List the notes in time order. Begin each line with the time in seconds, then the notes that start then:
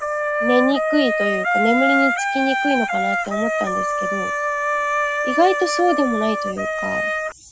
0.00 D5
0.75 D#5
1.44 F5
2.16 G5
2.88 F5
3.30 D#5
3.65 D5
6.56 D#5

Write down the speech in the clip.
寝にくいというか眠りにつきにくいのかなって思ったんですけど、意外とそうでもないというか、